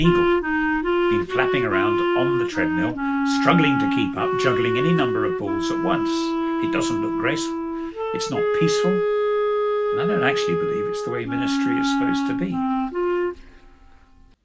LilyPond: \new Staff \with { instrumentName = "clarinet" } { \time 4/4 \tempo 4 = 144 f'4 dis'4 f'4 fis'4 | f'2 dis'4 cis'4~ | cis'2 fis'2~ | fis'4 e'2.~ |
e'2. a'4 | gis'1~ | gis'2. cis'4~ | cis'2 c'4 f'4 | }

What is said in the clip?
eagle. Been flapping around on the treadmill, struggling to keep up, juggling any number of balls at once. It doesn't look graceful. It's not peaceful. And I don't actually believe it's the way ministry is supposed to be.